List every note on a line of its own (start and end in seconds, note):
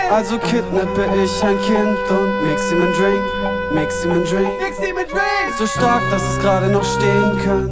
0.00 0.83 A#4
0.83 5.06 B4
5.07 6.76 C#5
6.78 7.62 A#4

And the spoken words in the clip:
Also kidnappe ich ein Kind und mix ihm ein Drink, mix ihm ein Drink, mix ihm ein Drink. So stark, dass es gerade noch stehen kann,